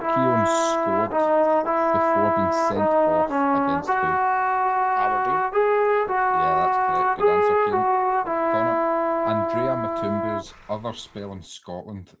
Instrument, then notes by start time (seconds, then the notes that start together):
trombone
0.00 E4
1.10 D#4
1.65 E4
2.75 D#4
3.29 C#4
3.87 F#4
5.52 G#4
6.08 F#4
7.19 G#4
7.72 F#4
8.25 E4